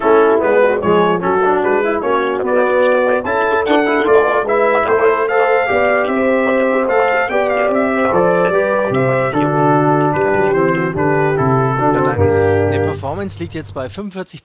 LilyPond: <<
  \new Staff \with { instrumentName = "trumpet" } { \time 4/4 \tempo 4 = 148 a'4 b'4 cis''4 a'4 | b'4 cis''4 d''2 | a''4 fis''4 d''4 e''4 | c''4 f''2 e''4~ |
e''4 f''4 g''8 f''8 e''4 | d''2 e''4 a'4~ | a'4 b'4 c''4 b'4 | a'2 g'2 | }
  \new Staff \with { instrumentName = "horn" } { \time 4/4 e'4. fis'8 gis'4 fis'4~ | fis'8 e'8 fis'2. | a'2. b'4 | a'4 c''4 d''4 c''4~ |
c''2 d''4. c''8~ | c''4 b'4 c''4 fis'4~ | fis'4 g'4. fis'8 g'4~ | g'4 fis'4 d'2 | }
  \new Staff \with { instrumentName = "trombone" } { \time 4/4 cis'4 b4 gis4 cis'8 d'8~ | d'8 e'8 cis'4 b2 | e'4 d'8 e'8 f'4 e'4~ | e'4 a'4 g'2~ |
g'4 a'4 g'2 | a'4 g'2 d'4~ | d'2 c'4 d'4 | e'4 d'8 c'8 ais2 | }
  \new Staff \with { instrumentName = "tuba" } { \time 4/4 a4 gis4 f4 fis4 | gis4 ais4 b2 | cis'4 d'4 a4 gis4 | a2 b4 c'4~ |
c'4 a4 b4 c'4 | f4 g4 c4 d4~ | d4 g8 fis8 e4 d4 | c4 d4 g,2 | }
>>